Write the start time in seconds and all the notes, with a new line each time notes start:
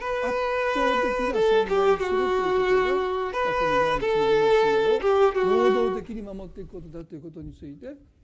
0.00 B4
1.32 A4
1.68 G4
1.99 F#4
3.32 B4
4.00 A4
5.01 G4
5.34 F#4